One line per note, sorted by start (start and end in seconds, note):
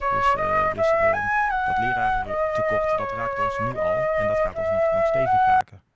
0.00 0.36 C#5
0.36 0.74 D#5
0.77 1.13 E5
1.13 1.50 G#5
1.50 2.25 F#5
2.25 2.98 D#5
2.98 3.73 C#5
3.74 4.49 D#5
4.54 5.25 E5
5.25 5.61 F#5